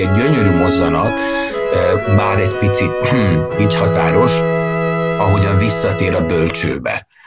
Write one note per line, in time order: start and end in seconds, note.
0.00 1.49 C#4
0.00 1.00 C#4
0.00 1.01 G#4
0.00 1.00 E5
1.01 1.49 E4
1.01 1.50 C#5
1.01 1.52 G#5
1.49 1.99 G#3
1.49 1.99 G#4
1.49 2.00 B4
1.49 2.51 E5
2.00 2.50 A#3
2.00 3.50 F#4
2.00 2.51 C#5
2.51 3.01 B3
2.51 6.73 B4
2.51 3.50 D#5
3.01 3.51 B2
3.50 6.73 E3
3.50 6.73 G#4
3.50 6.73 E5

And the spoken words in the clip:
egy gyönyörű mozzanat, bár egy picit így határos, ahogyan visszatér a bölcsőbe